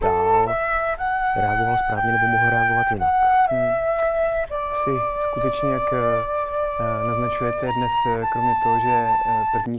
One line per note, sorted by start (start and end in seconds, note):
0.01 0.46 A4
0.46 0.96 E5
0.97 1.96 F#5
1.96 2.95 G5
2.98 3.47 F#5
3.47 4.46 E5
4.49 7.66 D5
7.66 8.16 A#5
8.21 9.66 A5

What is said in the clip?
dál, reagoval správně nebo mohl reagovat jinak? Hmm. Asi skutečně, jak eh, naznačujete dnes, eh, kromě toho, že eh, první